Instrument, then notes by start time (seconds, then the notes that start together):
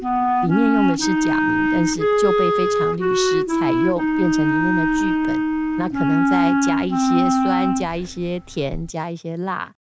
clarinet
0.00 B3
0.47 C#4
0.97 D#4
1.97 G#4
2.98 F#4
3.45 E4
3.94 D#4
5.91 C#4
6.87 C4